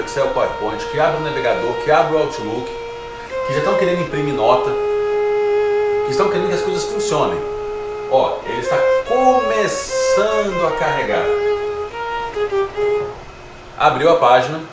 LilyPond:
\new Staff \with { instrumentName = "violin" } { \time 4/4 \tempo 4 = 146 ais'1~ | ais'1 | c''2 gis'2~ | gis'1~ |
gis'1~ | gis'8 ais'8 c''4 cis''2 | c''4 cis''8 c''8 ais'4 gis'4~ | gis'4 ais'4 gis'8 g'8 gis'4 | }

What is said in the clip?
Excel, PowerPoint, que abrem o navegador, que abrem o Outlook, que já estão querendo imprimir nota, que estão querendo que as coisas funcionem. Ó, ele está começando a carregar. Abriu a página